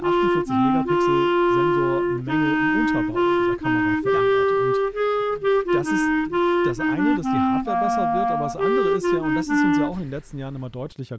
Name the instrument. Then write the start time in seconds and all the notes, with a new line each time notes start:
clarinet
0.00 F4
0.45 C4
0.84 F4
2.26 D#4
3.12 F4
3.60 D#4
4.02 G4
4.92 G#4
5.41 G4
5.65 F4
5.82 D#4
6.29 F4
6.75 D#4
6.95 D4
7.21 C4
7.64 A#3
8.57 G4
9.00 F4
9.19 D#4
9.45 D4